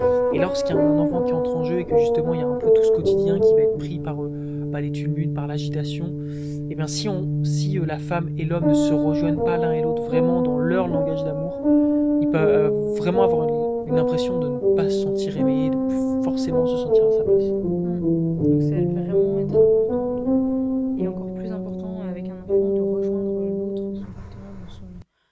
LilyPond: \new Staff \with { instrumentName = "tuba" } { \time 4/4 \tempo 4 = 80 b8 cis'8 d'8 b4 ais8 b8 a8 | g8 a8 d2.~ | d2.~ d8 d'8~ | d'8 ais4 b4 cis'4 d'8~ |
d'8 gis4 ais4 b4 g8~ | g8 c'4. b8 a8 g8 f8 | e8 d8 f8 g8 a8 b8 c'4 | fis2 g2 | }